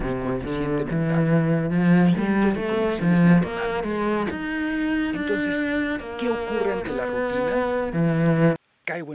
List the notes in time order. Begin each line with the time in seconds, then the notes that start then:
0.00 C3
0.43 D3
0.90 E3
1.70 F3
2.17 G3
2.55 A3
3.01 F3
3.43 A#3
3.83 G#3
4.30 D#4
5.14 D4
5.99 A#3
6.86 B3
7.92 E3